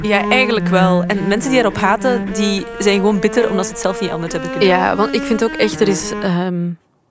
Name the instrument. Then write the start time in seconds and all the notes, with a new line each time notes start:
cello
0.01 G#3
0.55 F3
1.16 G3
1.40 D#3
1.71 G#3
1.98 G3
2.29 A3
2.59 A#3
3.14 A3
3.70 A#3
4.29 C4
4.86 C#4
5.44 D#4
5.72 D#3
6.01 G#3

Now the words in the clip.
Ja, eigenlijk wel. En mensen die daarop haten, die zijn gewoon bitter omdat ze het zelf niet anders hebben kunnen Ja, want ik vind ook echt, er is... Um